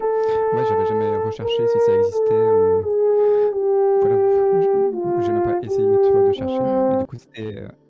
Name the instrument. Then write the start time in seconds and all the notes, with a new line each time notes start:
horn
0.00 A4
1.41 A#4
2.12 A4
2.82 G#4
3.51 G4
4.92 F4
5.66 G4
6.36 C4